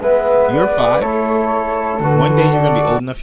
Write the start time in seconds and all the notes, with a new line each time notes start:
0.00 G#3 B3 B4 E5
0.52 D5
1.00 A3 E4 A4 C#5
1.99 D3 F#4 B4
2.52 D5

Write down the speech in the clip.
you're five. One day you're gonna be old enough.